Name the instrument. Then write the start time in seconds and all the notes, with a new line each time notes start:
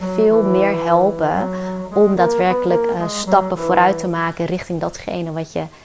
bassoon
0.00 F#3
0.28 E3
1.33 F#3
1.90 G#3
2.16 A#3
2.47 B3
2.67 A#3
2.98 G#3
3.25 F#3
3.55 E3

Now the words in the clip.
veel meer helpen om daadwerkelijk uh, stappen vooruit te maken richting datgene wat je,